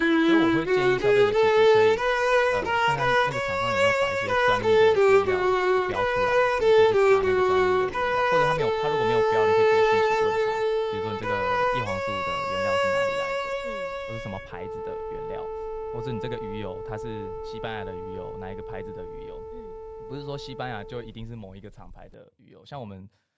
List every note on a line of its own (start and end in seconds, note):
0.00 0.65 E4
0.65 0.98 F#4
1.01 1.32 G#4
1.32 1.96 A4
1.96 2.62 B4
2.64 2.97 A#4
2.98 3.31 B4
3.32 4.27 C#5
4.27 4.60 B4
4.62 4.95 A4
4.95 5.26 G4
5.26 5.92 F#4
5.94 6.59 B4
6.59 6.92 A4
6.92 7.23 G4
7.23 7.89 F#4
7.93 8.58 B4
8.58 11.22 A4
11.22 11.86 B4
11.86 14.49 C#5
14.49 21.09 A4